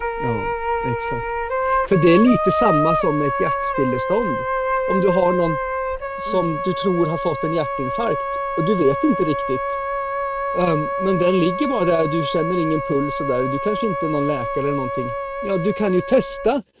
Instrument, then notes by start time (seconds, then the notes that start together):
flute
0.00 A#4
1.49 C5
1.90 C#5
2.26 D#5
3.01 C#5
3.74 C5
6.00 C#5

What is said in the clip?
Ja, exakt. För det är lite samma som med ett hjärtstillestånd. Om du har någon som Mm. du tror har fått en hjärtinfarkt och du vet inte riktigt. Um, men den ligger bara där, du känner ingen puls och där. Du kanske inte är någon läkare eller någonting. Ja, du kan ju testa